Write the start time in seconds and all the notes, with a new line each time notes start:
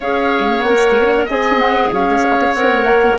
0.00 C#4 G#4 C#5 F5
0.62 A#3 A#4 F#5
1.25 C4 G#4 D#5 G#5
1.59 F#5
1.91 C#4 C#5 F5
2.54 C4 A#4 F#5
2.86 A#3